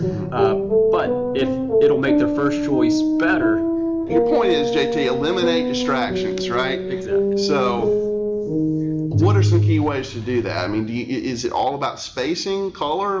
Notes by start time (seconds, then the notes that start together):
0.00 F#3
0.36 G3
0.69 A3
1.04 B3
1.39 C4
1.69 A3
2.06 D4
2.71 D#4
3.40 E4
4.09 A#3
5.40 B3
6.08 F#3
7.07 G3
7.79 G#3
8.46 D#3
9.12 G#2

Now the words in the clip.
Uh, but if it'll make their first choice better, Your point is, JT, eliminate distractions, right? exactly. So, what are some key ways to do that? I mean, do you, is it all about spacing, color?